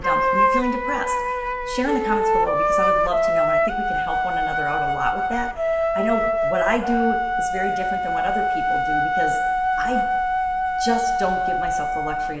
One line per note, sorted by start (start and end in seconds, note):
0.03 0.60 C5
0.60 1.84 B4
1.86 2.46 A4
2.46 3.08 D5
3.10 3.68 E5
3.68 5.54 F#5
5.55 6.79 E5
6.80 12.37 F#5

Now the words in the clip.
dumps, when you're feeling depressed? Share in the comments below because I would love to know and I think we can help one another out a lot with that. I know what I do is very different than what other people do because I just don't give myself the luxury